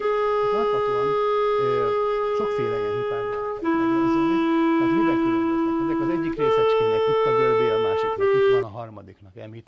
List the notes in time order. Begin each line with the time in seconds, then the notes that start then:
0.00 G#4
3.62 E4
6.36 A4
8.17 G4